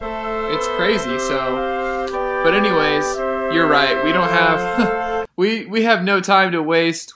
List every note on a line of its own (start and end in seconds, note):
0.00 0.50 A3
0.00 1.06 A4
0.00 2.11 C5
0.00 1.55 E5
0.50 1.03 B3
1.06 2.10 C4
1.06 4.21 G4
1.55 2.07 F5
2.10 3.15 B3
2.10 3.16 D5
2.10 3.14 G5
3.14 4.20 C4
3.14 5.25 C5
3.14 4.18 E5
4.18 4.72 F3
4.18 5.25 A4
4.18 5.23 F5
4.72 5.24 A3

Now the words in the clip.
It's crazy. So, but anyways, you're right. We don't have we we have no time to waste.